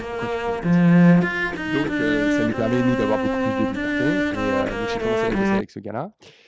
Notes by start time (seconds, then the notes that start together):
0.00 A#3
0.63 F3
1.22 F4
1.56 D#4
1.88 D4
2.52 C4
3.75 D4
4.34 C4
4.69 A#3
5.00 A3
5.34 G3